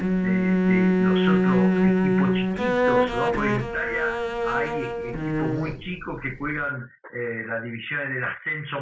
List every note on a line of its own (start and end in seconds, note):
0.00 2.56 F#3
2.57 3.08 B3
3.08 3.33 A#3
3.35 3.60 G#3
3.60 5.14 A#3
5.14 5.65 D#3